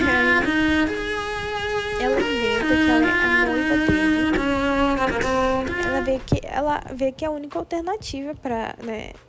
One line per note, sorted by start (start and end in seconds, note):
0.00 0.43 F4
0.44 0.87 D#4
0.87 2.17 G#4
2.20 2.61 A#4
2.61 3.03 D#4
3.03 3.46 F4
3.46 4.33 D#4
4.36 4.98 C#4
4.98 5.09 C4
5.10 5.21 A#3
5.22 5.66 C4
5.67 6.10 F4